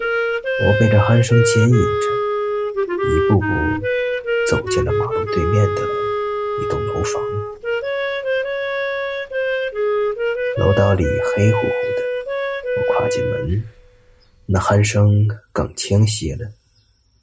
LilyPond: \new Staff \with { instrumentName = "clarinet" } { \time 4/4 \tempo 4 = 142 ais'4 c''2 ais'4 | gis'2~ gis'8 g'16 f'16 g'4 | dis'4 b'4 ais'4 fis'8 gis'8 | a'8 gis'2.~ gis'8~ |
gis'2 ais'8 cis''4 c''8 | cis''2 c''4 gis'4 | ais'8 b'8 cis''4 b'2~ | b'4 cis''4 b'2 | }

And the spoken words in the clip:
我被这鼾声牵引着，一步步走进了马路对面的一栋楼房。楼道里黑乎乎的，我跨进门，那鼾声更清晰了。